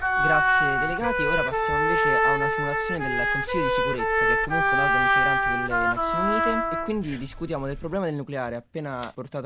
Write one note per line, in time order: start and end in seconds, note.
0.00 0.99 F#4
1.02 1.51 B4
1.51 2.98 A4
2.98 3.47 G#4
3.47 3.97 B4
3.97 4.47 A4
4.49 5.69 G4
5.69 5.94 F4
5.95 6.94 E4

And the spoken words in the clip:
Grazie delegati, ora passiamo invece a una simulazione del Consiglio di sicurezza che è comunque un organo integrante delle Nazioni Unite e quindi discutiamo del problema del nucleare appena portato